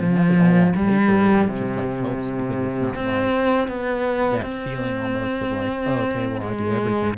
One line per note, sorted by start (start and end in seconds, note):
0.00 0.73 F3
0.75 1.48 G3
1.48 2.94 C3
2.95 3.68 C4
3.68 4.41 B3
4.41 6.41 C4
6.41 7.14 G#3